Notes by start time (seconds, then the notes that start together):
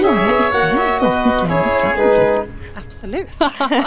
0.00 C#4 G#4 C#5 E5
0.27 B3
0.51 A#3 F#4 F#5
0.76 E5
0.99 B3 B4 D#5
1.47 C#4 E4 G#4 C#5
1.95 G#3 D#4 B4